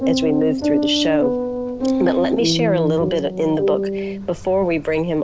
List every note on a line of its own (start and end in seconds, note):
0.00 0.59 C4
0.61 1.20 D4
1.20 1.79 B3
1.80 2.39 C4
2.39 2.98 E3
2.99 3.58 F#3
3.58 4.17 G3